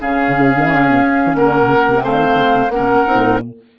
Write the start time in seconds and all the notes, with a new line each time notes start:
0.00 C#3 C#4 G#4 F5
0.66 C#4
1.34 A#3 A#4 F#5
2.01 A3 C4 C5 F5
2.69 A#3 C#4 A#4 F#5
3.06 C4 D#4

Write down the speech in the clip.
Number one is someone whose life has been transformed